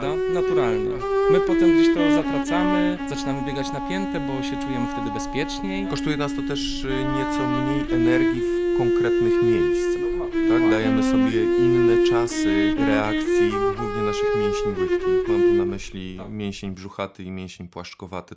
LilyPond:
\new Staff \with { instrumentName = "viola" } { \time 4/4 \tempo 4 = 122 fis'2 g'4 e'4 | d'8 cis'8 d'4 cis'2~ | cis'1~ | cis'2 d'2 |
e'4 f'2.~ | f'4 e'4 c'4 f'4~ | f'4 dis'4 cis'8 dis'8 f'8 g'8 | gis'2 fis'16 f'16 fis'8 f'4 | }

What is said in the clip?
prawda? Naturalnie. My potem gdzieś to zatracamy, zaczynamy biegać na piętę, bo się czujemy wtedy bezpieczniej. Kosztuje nas to też y, nieco mniej energii w konkretnych miejscach. No, no tak? Dajemy sobie inne czasy reakcji głównie naszych mięśni łydki. Mam tu na myśli tak. mięsień brzuchaty i mięsień płaszczkowaty.